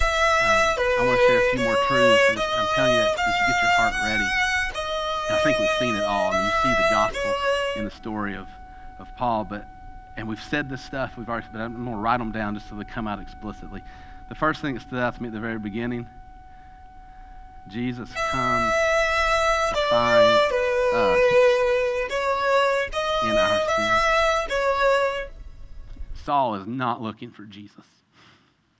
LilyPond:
\new Staff \with { instrumentName = "violin" } { \time 4/4 \tempo 4 = 76 e''4 b'4 cis''4 dis''4 | f''4 fis''4 dis''2 | e''4 cis''4 fis''2~ | fis''1~ |
fis''1~ | fis''2. e''4~ | e''4 d''4 b'2 | cis''4 dis''4 e''4 cis''4 | }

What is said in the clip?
Um, I want to share a few more truths. I just, I'm telling you that because you get your heart ready. And I think we've seen it all. I mean, you see the gospel in the story of, of Paul, but and we've said this stuff, we've already, but I'm going to write them down just so they come out explicitly. The first thing that stood out to me at the very beginning Jesus comes to find us in our sin. Saul is not looking for Jesus.